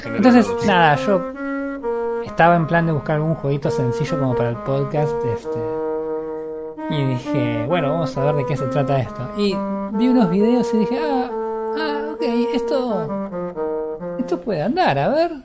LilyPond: \new Staff \with { instrumentName = "bassoon" } { \time 4/4 \tempo 4 = 133 cis'8 c'8 ais4 c'4 cis'4 | ais4 gis2. | ais4 c'8 ais8 gis4 ais4 | dis2. dis'4 |
d'4 c'4 b4 c'4 | gis4 g4 a4 ais4~ | ais4 a2 ais4~ | ais8 a8 g8 f8 dis4 f4 | }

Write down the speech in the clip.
Entonces, nada, yo estaba en plan de buscar algún jueguito sencillo como para el podcast, este. Y dije, bueno, vamos a ver de qué se trata esto. Y vi unos videos y dije, ah, ah, ok, esto. Esto puede andar, a ver.